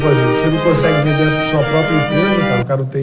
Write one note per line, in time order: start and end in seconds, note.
0.00 0.51 D#4
0.00 0.50 G4
0.00 0.50 A#4
0.00 0.77 D#5
0.50 1.05 G#3
0.50 1.03 G#4
0.50 0.78 C5
0.80 1.04 D5
0.80 1.05 F5
1.04 1.55 D#4
1.04 2.10 A#4
1.04 1.56 D#5
1.04 1.57 G5
1.55 1.81 A#3
1.55 2.62 D5
1.61 2.11 F5
1.84 2.07 G#3
2.07 2.59 G3
2.07 2.62 B4
2.07 2.37 G5
2.39 2.62 F5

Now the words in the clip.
É, assim, você não consegue vender a sua própria empresa, cara, o cara não tem